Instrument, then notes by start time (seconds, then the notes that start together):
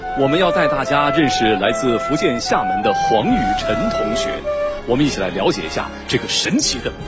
flute
0.00 F#5
0.20 E5
0.40 D5
0.83 E5
1.20 F#5
1.62 E5
2.43 F#5
2.81 G5
3.22 F#5
3.60 E5
4.43 D5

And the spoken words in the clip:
我们要带大家认识来自福建厦门的黄雨晨同学，我们一起来了解一下这个神奇的